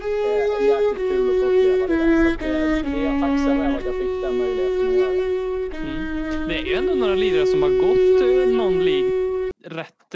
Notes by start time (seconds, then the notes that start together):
0.00 G#4
0.96 F#4
1.87 E4
2.40 D#4
2.83 C#4
3.79 F#4
5.71 D#4
6.65 F#4